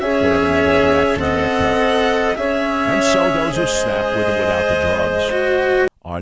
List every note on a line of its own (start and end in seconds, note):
0.00 1.18 C#4
0.00 1.16 G#4
0.00 1.19 C#5
0.00 1.18 E5
1.16 2.35 C4
1.16 2.34 A4
1.16 2.37 D#5
1.16 2.36 F#5
2.35 3.54 C#4
2.35 5.29 G#4
2.35 3.53 C#5
2.35 3.54 E5
3.53 5.88 G#3
3.53 5.88 C5
3.53 5.88 D#5
5.31 5.88 F#4